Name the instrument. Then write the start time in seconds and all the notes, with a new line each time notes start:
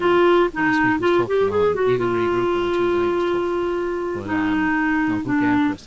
clarinet
0.00 F4
0.53 D#4
0.99 F4
1.27 G4
1.50 G#4
1.75 F#4
1.97 F4
4.25 D#4
5.24 D4